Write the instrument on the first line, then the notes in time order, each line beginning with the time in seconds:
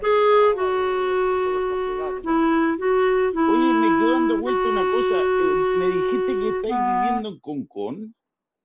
clarinet
0.02 G#4
0.54 F#4
2.23 E4
2.78 F#4
3.33 E4
4.42 F#4
6.66 B3